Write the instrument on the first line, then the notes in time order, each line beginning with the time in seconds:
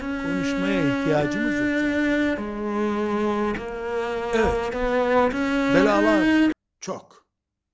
cello
0.00 C#4
1.21 D4
2.37 G#3
3.56 A#3
4.72 B3
5.32 C#4
5.91 D#4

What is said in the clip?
Konuşmaya ihtiyacımız yok zaten. Evet, belalar çok.